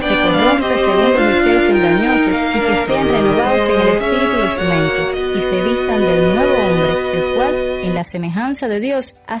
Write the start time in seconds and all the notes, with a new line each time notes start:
0.00 B3 D4 D5 G5
0.32 F5
0.57 C4 G4 C5 D#5
1.15 D4 F4 F5
1.43 A#4
1.72 D#4 G5
2.00 D#4
2.31 A#3 F5
2.58 D4
2.87 D#3 G4 D#5
3.42 G#3 G#4 C5
3.99 C#4 C#5 E5
4.57 A#3 F#4 F#5
5.12 B3 B4 D#5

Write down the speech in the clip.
se corrompe según los deseos engañosos, y que sean renovados en el espíritu de su mente, y se vistan del nuevo hombre, el cual, en la semejanza de Dios, ha